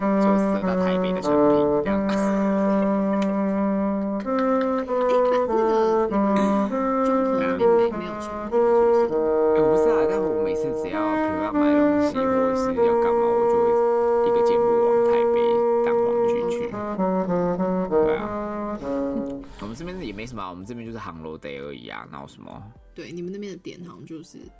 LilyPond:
\new Staff \with { instrumentName = "bassoon" } { \time 4/4 \tempo 4 = 99 g4 fis4 d4 g4~ | g2. c'4 | b4 a4 g4 c'4~ | c'8 ais8 gis4 ais4 dis4~ |
dis2 dis'4 d'4 | c'4 ais2.~ | ais2.~ ais8 gis8 | fis8 f8 fis8 dis8 gis4 cis4 | }